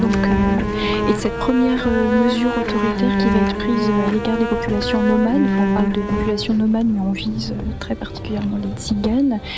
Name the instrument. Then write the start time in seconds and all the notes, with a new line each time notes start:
cello
0.00 G3
0.61 G#3
1.19 A#3
1.79 B3
2.36 A#3
2.66 G#3
2.95 G3
3.54 G#3
4.13 A#3
4.70 B3
5.31 G3
5.91 G#3